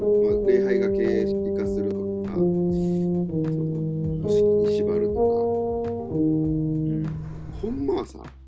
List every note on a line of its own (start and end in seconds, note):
0.00 0.42 G#3
0.42 2.29 G3
2.34 3.28 F3
3.28 4.22 D#3
4.23 5.15 G#3
5.15 6.09 A#3
6.10 7.04 D#3